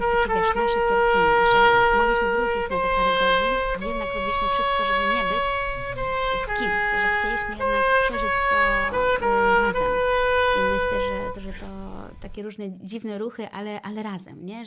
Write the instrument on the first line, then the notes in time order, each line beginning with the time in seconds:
oboe
0.00 A#4
0.28 A4
0.54 A#4
2.69 C5
3.80 C#5
5.96 C5
6.47 G#4
7.59 C5
8.12 C#5
8.91 B4
9.21 A#4
9.73 B4